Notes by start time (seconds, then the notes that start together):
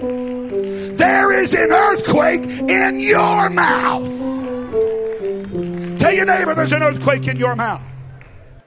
0.00 B3
0.50 G3
1.02 C4
1.25 B3
1.57 A3
2.06 B3
2.57 C4
3.10 F3
3.66 B3
4.18 C4
4.41 B3
4.71 A3
5.19 G3
5.53 F3
6.03 G3
6.55 C3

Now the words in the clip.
There is an earthquake in your mouth. Tell your neighbor there's an earthquake in your mouth.